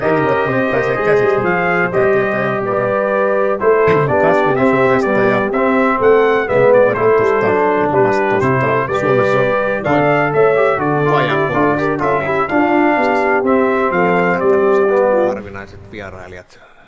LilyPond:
<<
  \new Staff \with { instrumentName = "trumpet" } { \time 4/4 \tempo 4 = 125 dis''2. f''4 | dis''4. d''2 c''8~ | c''8 d''4 e''4 d''4 e''8~ | e''8 fis''4 e''8 d''8 c''4.~ |
c''8 b'4 c''4 d''4.~ | d''8 f''4 e''4 d''4.~ | d''4 e''4 f''2 | e''4 f''4 d''2 | }
  \new Staff \with { instrumentName = "horn" } { \time 4/4 ais'4 c''2.~ | c''4. b'2 a'8~ | a'8 g'2.~ g'8~ | g'8 a'4 b'4 a'4.~ |
a'8 g'4. a'8 b'4.~ | b'8 d''4 cis''4 a'4 g'8 | a'8 ais'8 a'8 g'8 f'4 g'4~ | g'4 a'4 g'4. f'8 | }
  \new Staff \with { instrumentName = "trombone" } { \time 4/4 g'2 gis'2 | g'2.~ g'8 e'8~ | e'8 d'4 c'4 g4 c'8~ | c'4. b4 e'4 d'8~ |
d'4. e'4 g'4.~ | g'8 a'4. g'8 fis'8 f'8 e'8 | f'8 g'8 f'8 e'8 d'2 | c'2. b4 | }
  \new Staff \with { instrumentName = "tuba" } { \time 4/4 dis'8 cis'8 c'8 ais8 gis8 g8 f4 | g2.~ g8 a8~ | a8 b4 c'4 b4 c'8~ | c'8 a4 gis4 a8 g8 fis8~ |
fis8 g4 c4 g4.~ | g8 d4 a4 d4. | d'4 cis'4 d'4 b4 | c'4 f4 g2 | }
>>